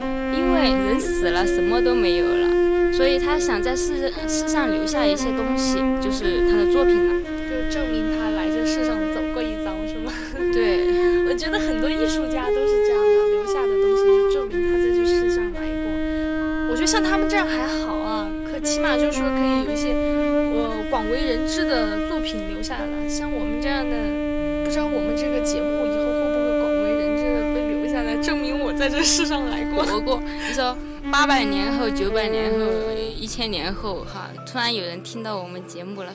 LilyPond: \new Staff \with { instrumentName = "viola" } { \time 4/4 \tempo 4 = 58 c'4 f'2. | dis'8. d'16 c'4 f'4 dis'4~ | dis'2 f'4 dis'4 | gis'4 g'4 f'4 dis'4~ |
dis'2 d'8 c'8 d'4 | dis'2 d'2~ | d'1~ | d'2 cis'4 a4 | }